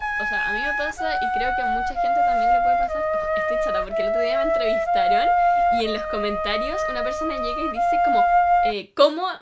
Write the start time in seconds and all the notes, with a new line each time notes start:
0.00 G#5
0.96 F#5
1.94 F5
2.88 D#5
3.89 E5
4.85 F5
5.83 D#5
7.74 F5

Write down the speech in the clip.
O sea, a mí me pasa y creo que a mucha gente también le puede pasar. Uf, estoy chata porque el otro día me entrevistaron y en los comentarios una persona llega y dice como. Eh, ¿cómo,